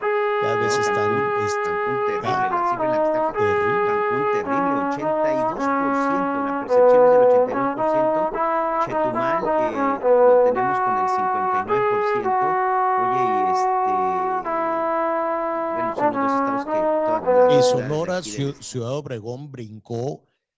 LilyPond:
\new Staff \with { instrumentName = "trombone" } { \time 4/4 \tempo 4 = 108 gis'1 | fis'8 f'8 dis'4 gis'2 | cis'4 dis'4 cis'2 | b4. cis'8 dis'4 e'4 |
dis'8 e'8 dis'8 cis'8 b4 fis'4~ | fis'4 gis'4 fis'2~ | fis'2 e'2~ | e'8. d'16 cis'4 dis'4 b4 | }